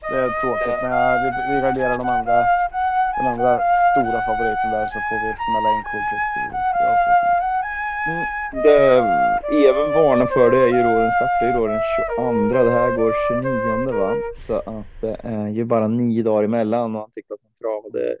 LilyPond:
\new Staff \with { instrumentName = "flute" } { \time 4/4 \tempo 4 = 134 dis''2 f''4 fis''4 | gis''8 fis''8 f''4 fis''4 gis''8 fis''8 | f''4 fis''2 gis''4 | ais''4 gis''4. fis''8 f''4~ |
f''8 fis''8 gis''2 dis''4 | f''4 d''2 c''4 | f''2 e''4 ais'4 | c''4 d''4 c''4 ais'4 | }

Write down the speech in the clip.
Det är tråkigt, det... men vi, vi garderar de andra. Den andra stora favoriten där så får vi smälla in Kultrix i, i avslutningen. Mm, det även varnar för det är ju då den startar ju då den 22. Det här går 29 va? Så att det är ju bara nio dagar emellan och han tyckte att han travade